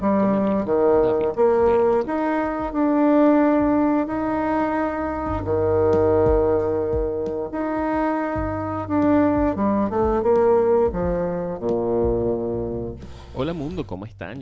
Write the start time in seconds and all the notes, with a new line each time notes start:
0.00 G3
0.65 D#3
1.35 A#3
2.06 D#4
2.72 D4
4.07 D#4
5.44 D#3
7.51 D#4
8.88 D4
9.55 G3
9.89 A3
10.22 A#3
10.92 F3
11.59 A#2